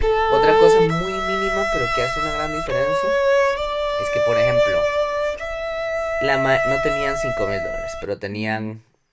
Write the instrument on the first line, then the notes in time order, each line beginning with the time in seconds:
violin
0.01 A4
0.89 E5
2.70 C#5
3.56 D5
5.39 E5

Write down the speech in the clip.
Otra cosa muy mínima, pero que hace una gran diferencia, es que, por ejemplo, la ma- no tenían cinco mil dólares, pero tenían